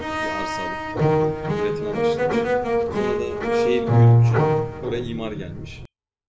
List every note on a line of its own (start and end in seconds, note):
0.00 0.97 D#4
1.00 1.48 D#3
1.48 1.93 G#3
1.93 2.18 A#3
2.18 2.30 B3
2.32 2.43 A#3
2.43 2.63 B3
2.63 2.87 A#3
2.94 3.42 G#3
3.43 3.88 A#3
3.88 4.36 A#2
4.37 4.85 D#3